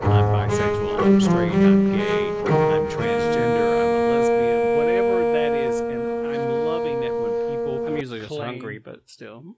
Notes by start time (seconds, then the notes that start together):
0.03 G#2
0.48 G#3
1.00 G3
1.25 F3
1.51 G3
1.97 G#3
2.49 D#3
3.00 A#3